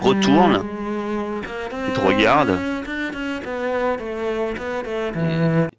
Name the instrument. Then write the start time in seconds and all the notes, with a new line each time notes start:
cello
0.00 G3
0.57 G#3
1.45 A#3
1.70 C4
2.27 C#4
2.85 D4
3.13 C#4
3.44 B3
3.98 A3
4.57 B3
4.84 A3
5.14 E3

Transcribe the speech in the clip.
retourne, il te regarde, et